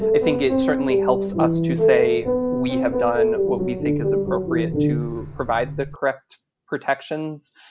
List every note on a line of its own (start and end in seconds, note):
0.00 0.21 A3
0.21 0.43 B3
0.48 0.88 C4
0.88 1.32 G3
1.35 1.77 E3
1.77 2.22 A3
2.25 2.68 B3
2.68 2.91 C4
2.92 3.14 B3
3.14 3.34 A3
3.34 3.57 G3
3.58 3.80 F#3
3.80 4.02 D3
4.03 4.25 G3
4.25 4.47 F#3
4.47 4.69 E3
4.73 4.96 D3